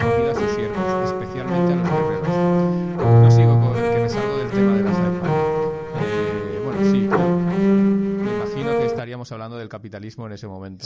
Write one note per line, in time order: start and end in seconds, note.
0.00 0.36 A#3
0.38 0.75 G#3
0.75 1.49 F#3
1.49 1.86 F3
1.89 2.25 D#3
2.25 3.00 F3
3.01 3.74 A#2
3.74 4.11 A#3
4.12 4.50 G#3
4.50 4.88 G3
4.88 5.26 F3
5.26 5.99 D#3
5.99 6.74 G#3
6.75 7.12 G3
7.16 7.51 F3
7.51 8.24 G3
8.24 8.61 G#3
8.61 8.99 A#3